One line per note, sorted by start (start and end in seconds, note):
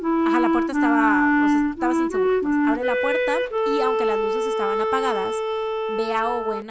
0.00 0.69 E4
0.69 1.74 D4
1.76 2.09 E4
2.09 2.42 F#4
2.42 2.77 D4
2.79 3.49 B4
3.50 6.62 A4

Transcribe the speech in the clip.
Ajá, la puerta estaba, o sea, estaba sin seguro, pues. Abre la puerta y aunque las luces estaban apagadas, ve a Owen